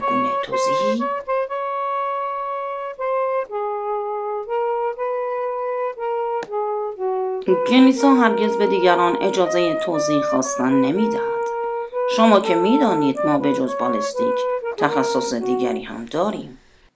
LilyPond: \new Staff \with { instrumentName = "saxophone" } { \time 4/4 \tempo 4 = 121 cis''4 c''4 cis''8 c''8 cis''4~ | cis''2 c''4 gis'4~ | gis'4 ais'4 b'2 | ais'4 gis'4 fis'4 b'4 |
ais'2. dis''4 | d''4 cis''8 b'8 ais'2 | b'4 a'4. d''8 b'8 cis''8~ | cis''8 b'4 ais'16 gis'16 ais'4 fis'4 | }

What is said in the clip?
گونه توضیحی کلیسا هرگز به دیگران اجازه توضیح خواستن نمی‌دهد. شما که می‌دانید ما به جز بالستیک تخصص دیگری هم داریم.